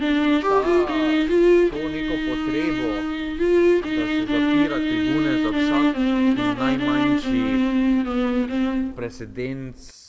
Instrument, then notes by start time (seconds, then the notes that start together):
viola
0.00 D4
0.42 G4
0.64 F4
0.88 D#4
1.28 F4
1.75 D#4
3.38 F4
3.84 D#4
4.27 D4
4.68 D#4
5.52 D4
5.93 C4
6.36 D4
6.56 C4
6.79 D4
7.23 C4
8.05 B3
8.49 C4